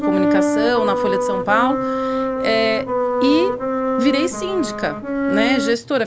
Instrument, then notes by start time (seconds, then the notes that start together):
bassoon
0.00 D4
0.73 B3
1.46 C4
2.85 B3
3.58 C4
4.31 G#3
5.02 C#4